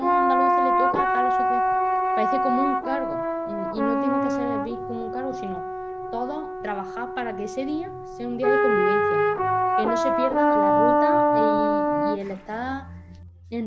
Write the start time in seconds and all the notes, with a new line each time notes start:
0.00 F4
0.95 F#4
2.83 E4
3.76 C#4
4.68 F#4
8.42 G#4
9.37 F#4
9.86 E4
10.31 D4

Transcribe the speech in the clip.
Andaluza le toca a tal asociación, parece como un cargo y no tiene que ser como un cargo, sino todo trabajar para que ese día sea un día de convivencia, que no se pierda la ruta y, el estar en